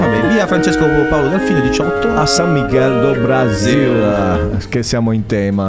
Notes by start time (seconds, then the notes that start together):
0.00 A#3 F4 D5 A#5
0.21 G#5
0.45 D#4 A#4 F#5
1.31 C4 G#5
1.38 G#4
1.80 C#4 F5
2.68 G3 A#3 A#4 D#5
3.15 D#4 C#5
3.59 G#3 G#4 C5